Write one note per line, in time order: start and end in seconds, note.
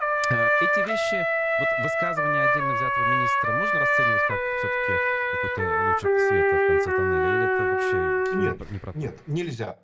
0.00 0.86 D5
0.87 2.16 E5
2.16 2.59 D5
2.59 3.44 C#5
3.44 4.29 D5
4.29 5.58 B4
5.58 6.01 A4
6.04 6.86 G4
6.86 8.58 F#4